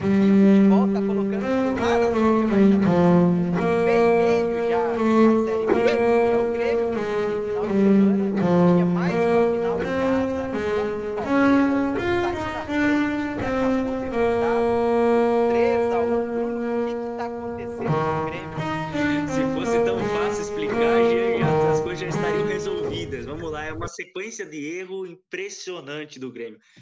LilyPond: \new Staff \with { instrumentName = "double bass" } { \time 4/4 \tempo 4 = 84 g2 c'8 ais8 a8 g8 | f4 ais2 a4 | ais4.~ ais16 gis4 g4 f16~ | f8. ais4 c'4 gis4 cis'16~ |
cis'8. f'8 dis'8 d'4 c'4 ais16~ | ais1~ | ais4 dis4 dis'8 d'8 c'8 ais8 | gis4 ais4 dis4 gis4 | }